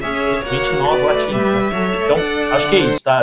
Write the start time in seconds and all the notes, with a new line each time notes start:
0.00 C#4 G#4 C#5 E5
0.41 A#3 F#4 F#5
0.87 B3 B4 D5
1.10 A3
1.28 G3 G4 E5
1.71 F#3 A4 C#5
1.94 A3
2.14 D4 D5 F#5
2.62 D3
2.79 C5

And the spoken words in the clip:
principalmente nós latinos, né? Então, acho que é isso, tá?